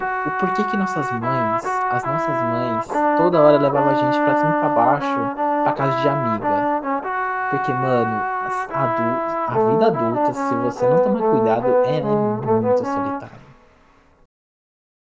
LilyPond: \new Staff \with { instrumentName = "trombone" } { \time 4/4 \tempo 4 = 145 fis'2. e'4 | fis'4 e'2 d'4 | e'4 d'2. | cis'4 d'4 e'4. d'8~ |
d'8 cis'8 fis'2.~ | fis'4 e'2 a4 | e'8 d'8 cis'4 b4 a4 | b4 gis4 a8 b8 cis'4 | }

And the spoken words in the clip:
o porquê que nossas mães, as nossas mães, toda hora levavam a gente para cima e pra baixo pra casa de amiga. Porque, mano, a, a vida adulta, se você não tomar cuidado, ela é muito solitária.